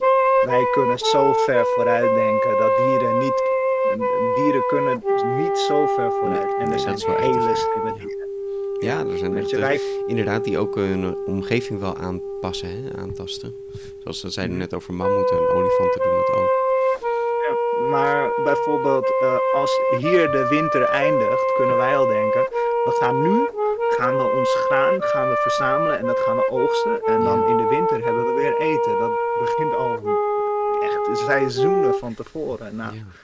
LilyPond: \new Staff \with { instrumentName = "saxophone" } { \time 4/4 \tempo 4 = 60 c''8 b'8 a'8 b'8 c''2 | b'4 g'2 a'4 | g'1~ | g'2. b'4 |
c''4 ais'2 c''4 | d''4 c''4. ais'4 gis'16 ais'16 | c''4 d''4 c''8 ais'8 a'4 | ais'2 gis'4. g'8 | }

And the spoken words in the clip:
Wij kunnen zo ver vooruit denken dat dieren niet. Dieren kunnen niet zo ver vooruit. Nee, en er nee, zijn hele slimme dieren. Ja, er zijn echt, eh, wij- inderdaad die ook hun omgeving wel aanpassen, hè, aantasten. Zoals we zeiden Mhm. net over mammoeten en olifanten doen dat ook. Ja, maar bijvoorbeeld eh, als hier de winter eindigt, kunnen wij al denken, we gaan nu, gaan we ons graan gaan we verzamelen en dat gaan we oogsten. En dan Ja. in de winter hebben we weer eten. Dat begint al echt seizoenen van tevoren. Nou, Ja.